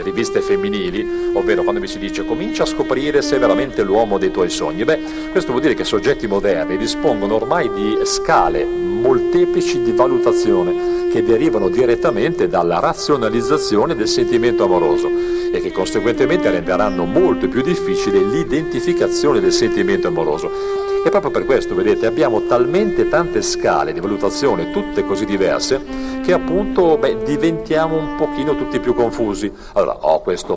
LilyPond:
\new Staff \with { instrumentName = "viola" } { \time 4/4 \tempo 4 = 65 g'4 f'4 dis'4. d'8 | dis'2. d'4 | g'4 f'2.~ | f'2 g'4 f'4~ |
f'4 dis'8 d'8 c'4 g'4 | f'2 g'4 f'4~ | f'2 d'2 | c'4 a4 d'2 | }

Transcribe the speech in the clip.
riviste femminili, ovvero quando mi si dice comincia a scoprire se è veramente l'uomo dei tuoi sogni, beh, questo vuol dire che soggetti moderni dispongono ormai di scale molteplici di valutazione che derivano direttamente dalla razionalizzazione del sentimento amoroso e che conseguentemente renderanno molto più difficile l'identificazione del sentimento amoroso. E proprio per questo, vedete, abbiamo talmente tante scale di valutazione, tutte così diverse, che appunto beh, diventiamo un pochino tutti più confusi. Allora, ho questo